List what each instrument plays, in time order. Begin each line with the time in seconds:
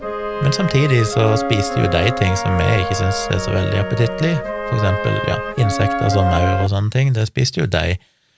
0.00 bassoon G#3, clarinet G#4, oboe C5, flute D#5
1.09 bassoon C#4, oboe C#5, flute F5
1.67 bassoon C4
2.23 bassoon A#3, clarinet A#4
2.77 bassoon G#3
3.32 bassoon F#3, flute D#5
4.43 bassoon G#3, clarinet G#4, oboe C5
5.55 bassoon C#4, oboe C#5, flute F5
6.10 oboe C5